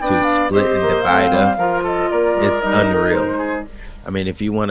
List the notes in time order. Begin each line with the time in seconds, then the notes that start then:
0.00 B3 D4 D5 G5
0.23 F5
0.50 C4 G4 C5 D#5
0.81 A#3
1.01 C4 F5
1.07 A3
1.31 G3
1.57 F3 F4 A#4
1.83 A4 D#5
2.10 A#3 A#4 D5
2.35 G#3
2.61 G3 D#4 D#5
2.91 D#3
3.12 G#3 C5
3.37 G#4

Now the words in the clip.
to split and divide us. It's unreal. I mean, if you want